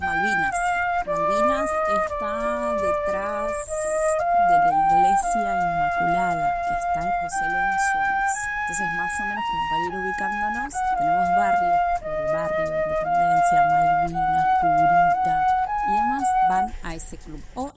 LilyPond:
\new Staff \with { instrumentName = "flute" } { \time 4/4 \tempo 4 = 115 g''4 f''4 d''4 dis''4 | d''2. dis''4 | f''4 g''4 f''2~ | f''2 g''2 |
gis''2 ais''4 gis''4~ | gis''8 fis''8 f''2 dis''4~ | dis''4 f''2 fis''4 | f''4 fis''4 gis''4 fis''4 | }